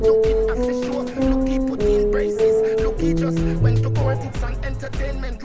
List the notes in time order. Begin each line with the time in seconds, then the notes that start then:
0.00 A3
0.55 B3
1.15 C4
1.77 G#3
2.36 A3
2.98 E3
3.58 A2